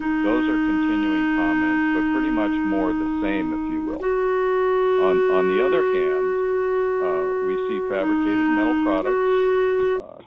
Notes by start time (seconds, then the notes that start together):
0.00 D#4
4.00 F#4
8.00 D#4
9.01 F#4